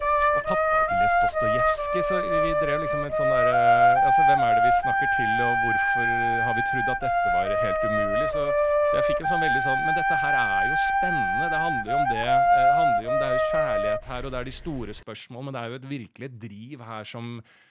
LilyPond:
\new Staff \with { instrumentName = "flute" } { \time 4/4 \tempo 4 = 137 d''4 dis''4 f''4 dis''4 | d''2. dis''4 | f''4 g''4 f''4 g''4~ | g''1 |
f''4 dis''2 d''4~ | d''4 g''2.~ | g''2. f''8 g''16 gis''16 | f''4.~ f''16 dis''2~ dis''16 | }